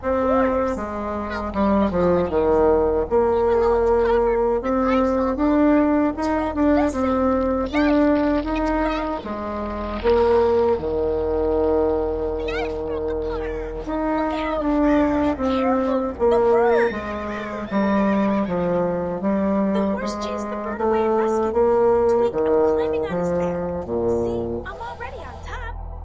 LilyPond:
\new Staff \with { instrumentName = "bassoon" } { \time 4/4 \tempo 4 = 78 c'4 gis4 g8 f8 dis4 | ais2 c'4 d'4 | dis'8 d'8 c'4 d'4 dis'4 | gis4 ais4 dis2~ |
dis2 dis'4 d'4 | c'4 ais4 gis4 g4 | f4 g4 gis4 a4 | ais4 dis4 f4 ais,4 | }